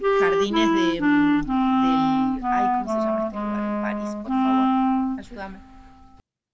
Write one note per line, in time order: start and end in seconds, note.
0.00 0.47 G4
0.49 0.96 E4
0.97 1.44 D4
1.45 2.39 C4
2.39 2.84 B3
2.84 3.30 A3
3.30 4.25 G#3
4.26 5.20 C4